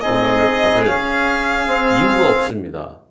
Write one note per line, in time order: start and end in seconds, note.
0.00 0.86 C4
0.00 0.85 D#4
0.00 2.51 G#4
0.00 0.83 D#5
0.85 1.65 C#4
0.85 1.66 C#4
0.85 2.51 F5
1.65 2.49 C4